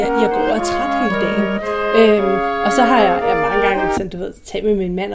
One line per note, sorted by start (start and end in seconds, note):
0.00 0.54 A#3
0.00 0.27 C#4
0.00 0.27 A#4
0.00 0.53 F#5
0.30 0.57 D#4
0.30 0.54 C5
0.54 1.07 G#3
0.54 0.80 F4
0.54 1.60 C#5
0.54 1.10 F5
0.80 1.07 C#4
1.07 1.60 G3
1.07 1.61 A#4
1.07 2.16 D#5
1.61 2.15 G#3
1.61 3.47 G#4
1.61 2.14 C5
2.16 2.65 C#3
2.16 3.20 C#5
2.16 3.48 F5
2.65 2.92 C#4
2.96 3.20 C4
3.20 3.73 A#3
3.20 3.73 D5
3.47 3.74 A#4
3.47 3.98 G5
3.73 3.98 D#4
3.73 3.98 G4
3.73 3.86 C5
3.87 3.98 A#4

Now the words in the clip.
Jeg, jeg går og er træt hele dagen. Mm. Øhm, og så har jeg, jeg mange gange sådan, du ved, talt med min mand